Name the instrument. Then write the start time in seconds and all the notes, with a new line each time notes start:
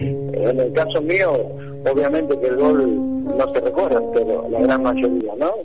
tuba
0.00 C#3
1.94 C#4
2.59 C4
3.25 C#4
3.89 A#3
4.57 C4